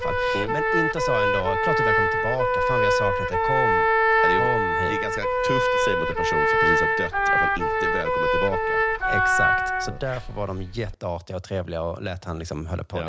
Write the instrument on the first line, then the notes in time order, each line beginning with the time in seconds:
oboe
0.00 B4
0.47 A4
0.96 B4
1.44 A4
2.38 B4
3.32 A4
5.21 B4
6.14 A4
7.11 G4
7.59 A4
8.04 B4
8.51 A4
9.00 F#4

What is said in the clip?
fall. Mm. Men Inter sa ändå, klart du är välkommen tillbaka. Fan vi har saknat dig. Kom. Ja, det, är, Kom det hit. är ganska tufft att säga mot en person som precis har dött att han inte är välkommen tillbaka. Exakt. Så därför var de jätteartiga och trevliga och lät han liksom hålla på Ja.